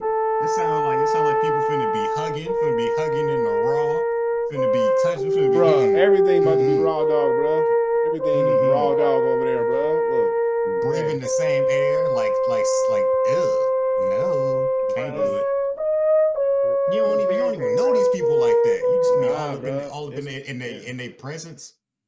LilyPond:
\new Staff \with { instrumentName = "horn" } { \time 4/4 \tempo 4 = 99 a'1 | ais'2.~ ais'8 c''8~ | c''8 g'2. ais'8~ | ais'4. c''4 ais'4.~ |
ais'2~ ais'8 c''4.~ | c''1~ | c''4 cis''4 dis''4 cis''4~ | cis''4 b'4 ais'4 b'4 | }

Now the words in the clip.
It sounds like it sounds like people finna be hugging, finna be hugging in the raw, finna be touching, finna be Bruh, everything about to be raw dog, bro. Everything just Mm-mm. raw dog over there, bro. Look. breathing Hey. the same air, like like like ugh, no, can't do it. What? You don't even you don't even know these people like that. You just be Nah, all up in bruh. all up in It's- their in their in their presence.